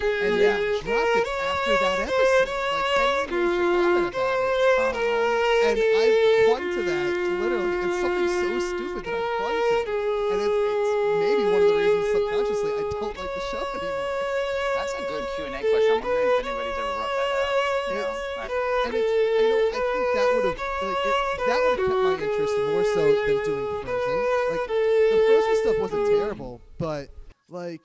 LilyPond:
\new Staff \with { instrumentName = "violin" } { \time 4/4 \tempo 4 = 73 gis'4 ais'8 cis''4 c''8 cis''4 | f'4 c''4 ais'4 a'4 | f'2. ais'4 | gis'1 |
cis''2. a'8 b'8 | cis''2~ cis''8 b'8 a'4 | b'4 cis''4 b'8 fis'8 gis'4~ | gis'4 b'4 a'4. gis'8 | }